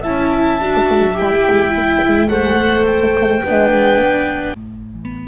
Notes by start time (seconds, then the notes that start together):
0.00 C#4 E4 E5 A5
0.60 D4 F#4
1.13 E4 G4 G5
1.70 E4
2.27 A3 A4 C5 F#5
2.86 G5
3.43 B3 D4 B4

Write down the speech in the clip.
reconectar con nosotros mismos, reconocernos.